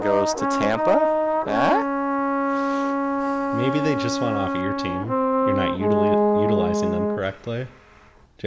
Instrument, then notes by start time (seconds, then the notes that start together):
trombone
0.00 D#4
0.37 C#4
0.74 D#4
1.46 C#4
5.07 C4
5.78 G#3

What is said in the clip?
goes to Tampa. Ah? Maybe they just want off of your team. You're not utili- utilizing them correctly. Do